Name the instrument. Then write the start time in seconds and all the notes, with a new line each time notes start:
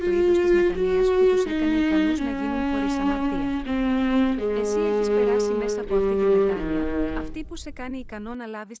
viola
0.00 F4
0.75 F#4
1.45 D#4
2.18 C#4
3.65 C4
4.38 G#3
5.89 G3
6.56 D#3